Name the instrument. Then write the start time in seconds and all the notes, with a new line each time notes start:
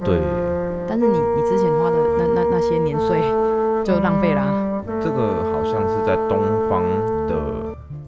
bassoon
0.00 F3
0.99 A#3
2.91 A3
3.85 G3
4.86 A3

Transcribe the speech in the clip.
对，但是你你之前花的那那那些年岁就浪费啦、这个好像是在东方的